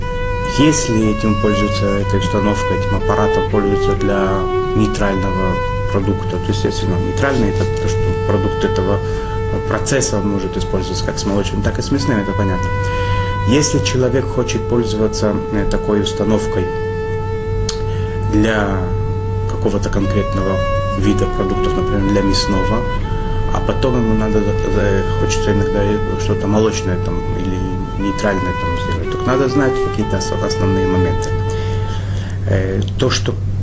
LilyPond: \new Staff \with { instrumentName = "violin" } { \time 4/4 \tempo 4 = 60 b'4 cis''4 b'4 a'8 g'8 | fis'4 b'4 a'2~ | a'1 | b'2 a'2~ |
a'1 | cis''4 fis'4 b'4 a'4~ | a'1 | b'4 fis'8 g'8 a'2 | }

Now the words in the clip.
если этим пользуются, этой установкой, этим аппаратом пользуются для нейтрального продукта, то, естественно, нейтральный это то, что продукт этого процесса он может использоваться как с молочным, так и с мясным, это понятно. Если человек хочет пользоваться э, такой установкой для какого-то конкретного вида продуктов, например, для мясного, а потом ему надо, хочется иногда что-то молочное там, или нейтральное там сделать. Только надо знать какие-то основные моменты. Э, то, что